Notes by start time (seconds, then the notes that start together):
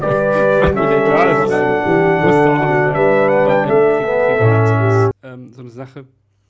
0.00 G3 G4 B4 D5
0.73 C#4 A4 E5
1.45 F#3 D4 F#5
1.84 E3 G4
2.20 D3 A4
2.57 F#4
2.93 G3 B4 E5
3.28 F#5
3.48 G5
3.67 A3 A4 E5
4.03 B3
4.39 A2 C#4
4.78 G4